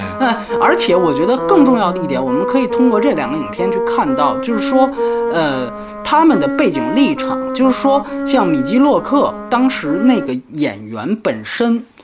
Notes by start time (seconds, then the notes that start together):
0.00 G#3
0.48 A#3
0.89 B3
1.35 E3
1.80 F#3
2.24 B3
2.68 A#3
3.12 G#3
3.56 A#3
4.05 C4
4.47 C#4
4.96 A#3
5.35 G#3
6.26 C#4
6.72 D#4
7.15 C4
7.62 G#3
8.04 C#4
8.94 G#3
9.83 C#4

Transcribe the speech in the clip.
嗯，而且我觉得更重要的一点，我们可以通过这两个影片去看到，就是说，呃，他们的背景立场，就是说，像米基洛克当时那个演员本身。